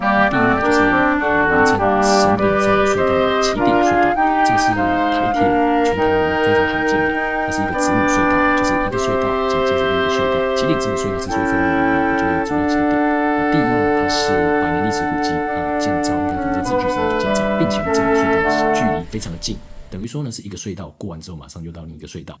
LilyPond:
<<
  \new Staff \with { instrumentName = "flute" } { \time 4/4 \tempo 4 = 101 d''2 a'4 g'4 | d''4 dis''4 f''4 g''4 | f''2 g''2~ | g''2. e''4~ |
e''2. g''4~ | g''4 fis''2.~ | fis''1~ | fis''4 e''2 fis''4 | }
  \new Staff \with { instrumentName = "oboe" } { \time 4/4 g'8 fis'8 g'4 fis'4 d'4 | b'4 c''4 ais'8 gis'8 g'4 | c''4 ais'2.~ | ais'4 d''2 c''4~ |
c''2. a'4~ | a'1~ | a'1 | b'2 a'2 | }
  \new Staff \with { instrumentName = "clarinet" } { \time 4/4 ais8 c'8 d'4. c'8 ais4 | g'2 f'4 dis'4~ | dis'4 d'4 dis'2~ | dis'4 d'2 g'4~ |
g'2. e'4~ | e'4 d'2.~ | d'1~ | d'2 cis'4 a4 | }
  \new Staff \with { instrumentName = "bassoon" } { \time 4/4 g8 a8 ais8 c'8 d'8 d8 g4~ | g4 c'4 d'4 dis'4 | gis4 ais4 dis2 | dis'4 b2 c'4~ |
c'2. cis'4~ | cis'4 d'2 d4~ | d2 d'4. cis'8 | b8 a8 g4 a4 d4 | }
>>